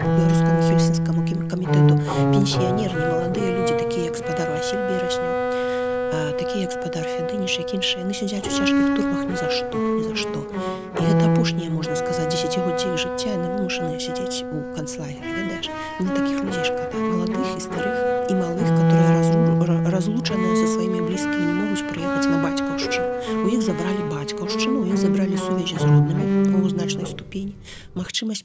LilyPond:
\new Staff \with { instrumentName = "double bass" } { \time 4/4 \tempo 4 = 71 e2 d8 cis8 b,8 b8 | ais4 b2.~ | b2 cis'4 b8 a8 | gis8 fis8 e4 b2~ |
b2 e'8 dis'8 cis'8 b8 | a8 fis8 b4 e2 | a4 d'4 cis'4 b8 a8 | gis4 a8 g8 fis8 d8 g4 | }